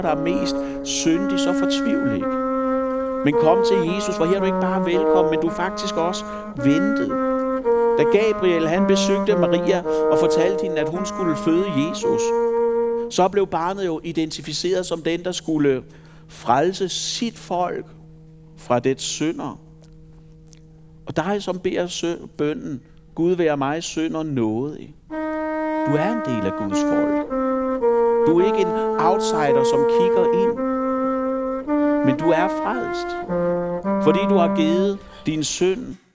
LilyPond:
\new Staff \with { instrumentName = "bassoon" } { \time 4/4 \tempo 4 = 55 cis4 cis'4 c'4 ais8 gis8 | fis8 dis8 gis4 cis'8 c'8 ais8 gis8 | g8 f8 dis4 gis4 ais4 | dis1~ |
dis1~ | dis2. dis'4~ | dis'8 d'8 c'8 ais8 a4 ais4 | c'4 d'8 dis'8 f'8 f8 g4 | }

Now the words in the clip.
dig mest syndig, så fortvivl ikke. Men kom til Jesus, for her er du ikke bare velkommen, men du er faktisk også ventet. Da Gabriel han besøgte Maria og fortalte hende, at hun skulle føde Jesus, så blev barnet jo identificeret som den, der skulle frelse sit folk fra det synder. Og dig, som beder bønden, Gud være mig synder nådig. Du er en del af Guds folk. Du er ikke en outsider, som kigger ind. Men du er frelst, fordi du har givet din synd